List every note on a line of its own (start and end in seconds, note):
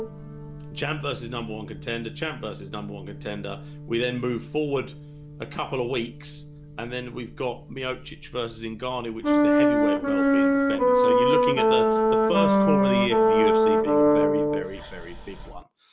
0.00 9.22 D3
9.22 9.99 D4
10.02 10.77 C#4
10.77 11.54 B3
11.55 12.31 A3
12.31 13.08 G3
13.09 13.83 A3
13.83 14.60 D3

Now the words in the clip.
champ versus number one contender, champ versus number one contender. We then move forward a couple of weeks, and then we've got Miocic versus Ngannou, which is the heavyweight belt being defended. So you're looking at the the first quarter of the year for the UFC being a very, very, very big one.